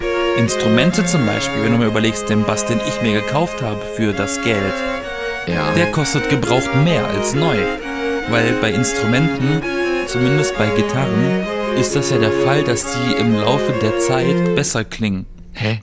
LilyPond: <<
  \new Staff \with { instrumentName = "violin" } { \time 4/4 \tempo 4 = 131 cis''4 dis''4 f''2 | dis''1~ | dis''4 f''2 fis''4 | gis''4 fis''4 f''4 dis''4 |
f''4 fis''2 f''4~ | f''8 fis''8 gis''4 fis''4 f''8 dis''8~ | dis''2 cis''2 | f''4 dis''4 cis''4 c''4 | }
  \new Staff \with { instrumentName = "violin" } { \time 4/4 ais'4 c''4 cis''2 | c''1~ | c''4 cis''2. | c''4 ais'4 gis'8 ais'8 c''8 ais'8 |
gis'4 ais'4 gis'2~ | gis'4 cis''2.~ | cis''4 c''4 gis'2 | cis''4 c''4. ais'4 a'8 | }
  \new Staff \with { instrumentName = "viola" } { \time 4/4 f'4 fis'4 gis'2~ | gis'1~ | gis'2. ais'4 | dis'4 cis'8 dis'8 f'8 g'8 gis'8 fis'8 |
f'8 dis'8 cis'4 dis'4 cis'4~ | cis'8 dis'8 f'4 fis'4 gis'4 | ais'4 gis'8 fis'8 f'2 | gis'4. fis'8 f'2 | }
  \new Staff \with { instrumentName = "cello" } { \time 4/4 ais4 gis8 fis8 f8 dis8 cis4 | gis1~ | gis4 cis'4 c'4 ais4 | gis4 ais8 c'8 cis'4 gis4 |
cis'8 c'8 ais4 c'4 cis'4 | cis4 cis'8 c'8 ais4 gis4 | fis4 gis4 cis2 | cis'4 gis4 ais4 f4 | }
>>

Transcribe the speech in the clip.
Instrumente zum Beispiel, wenn du mal überlegst, den Bass, den ich mir gekauft habe für das Geld, Ja. der kostet gebraucht mehr als neu. Weil bei Instrumenten, zumindest bei Gitarren, ist das ja der Fall, dass die im Laufe der Zeit besser klingen. Hä?